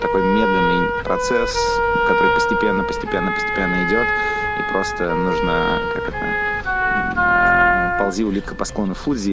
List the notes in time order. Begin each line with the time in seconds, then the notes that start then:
0.00 A#4
1.05 B4
1.54 A#4
3.05 G#4
5.08 A#4
6.12 G#4
6.64 F#4
7.14 F4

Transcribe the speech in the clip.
такой медленный процесс, который постепенно, постепенно, постепенно идет, и просто нужно, как это, ползи улитка по склону Фудзи,